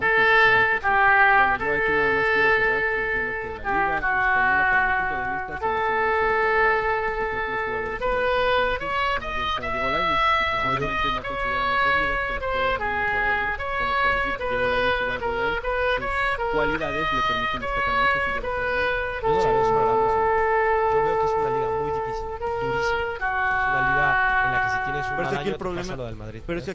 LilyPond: \new Staff \with { instrumentName = "oboe" } { \time 4/4 \tempo 4 = 75 a'4 g'4 a'2~ | a'8 g'8 fis'2 a'4~ | a'2 b'4 cis''8 dis''8 | e''4. dis''8 cis''4. c''8 |
gis'4 cis''4 b'4 ais'8 b'8 | cis''8 ais'8 dis''4 cis''4 b'4 | a'1 | ais'4 fis'2. | }